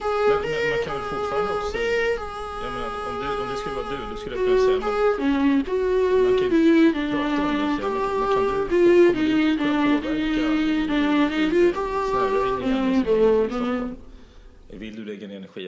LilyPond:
\new Staff \with { instrumentName = "viola" } { \time 4/4 \tempo 4 = 138 gis'4 ais'4 gis'2 | ais'4 gis'2.~ | gis'2 fis'4 gis'4 | cis'4 fis'2 e'4 |
d'2 g'2 | f'4 dis'4 d'4 dis'4~ | dis'4 d'4 dis'8 f'8 g'4~ | g'4 c'4 a4 b4 | }